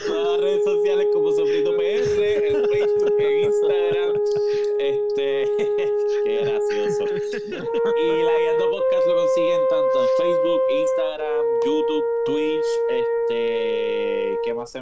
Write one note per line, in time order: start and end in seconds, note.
0.00 7.61 G#4
7.61 8.77 A#4
8.77 11.12 C5
11.17 14.70 A#4